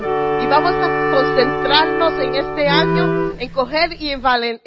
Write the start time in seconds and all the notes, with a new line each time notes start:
0.00 D3 F#4 A4 D5
2.63 E3 E4 G4 B4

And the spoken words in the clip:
Y vamos a concentrarnos en este año en coger y